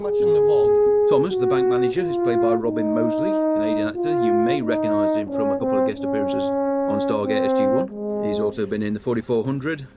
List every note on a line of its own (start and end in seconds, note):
0.00 1.27 G#4
1.27 1.93 F#4
1.96 2.62 F4
2.63 3.94 D#4
3.94 4.59 F4
4.59 5.25 D#4
5.26 5.58 C#4
5.58 5.91 C4
5.92 7.22 C#4
7.22 7.88 C4
7.88 8.54 G#3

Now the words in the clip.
much in the vault. Thomas, the bank manager, is played by Robin Mossley, Canadian actor. You may recognise him from a couple of guest appearances on Stargate SG-1. He's also been in the 4400,